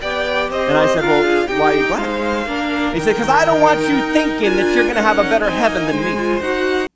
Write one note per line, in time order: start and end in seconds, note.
0.00 0.49 B3
0.00 0.99 G4
0.00 0.50 D5
0.00 0.49 G5
0.49 0.97 C4
0.49 0.99 C5
0.49 0.98 D#5
0.97 1.46 D4
0.97 1.48 F4
0.97 1.23 A#4
0.97 1.47 F5
1.23 1.47 G#4
1.47 2.46 D#4
1.47 1.96 D#4
1.47 1.96 G4
1.47 1.97 G5
1.96 2.45 G#3
1.96 2.48 C5
1.96 2.95 F5
2.45 2.94 A#3
2.45 2.94 D4
2.45 5.42 A#4
2.94 3.94 D#3
2.94 4.42 D#4
2.94 4.42 G5
3.95 4.43 D#4
4.42 4.92 D4
4.42 4.92 F4
4.42 4.90 G#5
4.90 5.41 C#4
4.90 6.16 D#4
4.90 5.40 F#5
5.41 5.66 C4
5.41 5.90 D#5
5.41 6.40 G#5
5.66 5.90 A#3
5.90 6.40 G#3
5.90 6.87 C5
6.17 6.42 F4
6.40 6.87 D#4
6.40 6.87 F#4
6.40 6.87 F#5